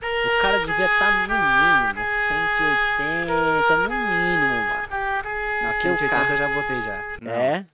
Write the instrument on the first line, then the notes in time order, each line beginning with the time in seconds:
oboe
0.01 A#4
0.67 G#4
1.28 G4
1.95 G#4
3.28 A#4
3.89 G#4
4.90 G4
5.24 G#4